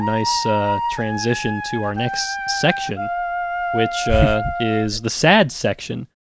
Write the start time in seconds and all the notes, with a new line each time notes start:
0.00 A#5
0.96 G#5
1.95 G5
2.95 F5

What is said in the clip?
nice uh, transition to our next section, which uh, is the sad section.